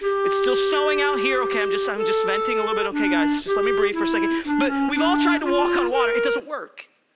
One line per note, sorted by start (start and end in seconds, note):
0.00 1.95 G4
1.95 2.91 A4
2.91 3.40 D4
3.46 3.92 G4
3.92 4.41 E4
4.44 4.67 D4
4.67 4.91 C#4
4.92 5.41 D4
5.42 5.91 F4
5.91 6.40 A#4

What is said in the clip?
It's still snowing out here. Okay, I'm just I'm just venting a little bit. Okay, guys, just let me breathe for a second. But we've all tried to walk on water. It doesn't work.